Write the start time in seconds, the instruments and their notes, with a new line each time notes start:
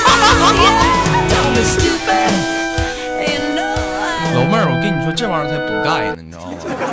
0.00 double bass C#4, horn E4, saxophone A#4, oboe C#5
0.98 double bass D#4, horn F#4, saxophone B4, oboe F#5
1.93 horn E4, double bass E4, oboe G5
2.69 double bass B3
2.95 horn D#4, oboe F#5
4.17 double bass E3, horn E4, oboe G5
5.16 double bass B3, horn D#4, oboe F#5
5.66 saxophone A4